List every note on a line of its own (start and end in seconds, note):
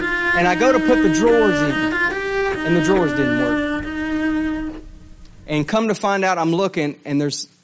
0.00 0.42 F4
0.42 1.27 D#4
1.30 1.70 D4
1.70 1.91 D#4
1.91 2.11 F4
2.11 2.53 G4
2.54 2.97 D#4
2.98 3.83 D4
3.83 4.68 D#4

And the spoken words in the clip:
And I go to put the drawers in, and the drawers didn't work. And come to find out, I'm looking, and there's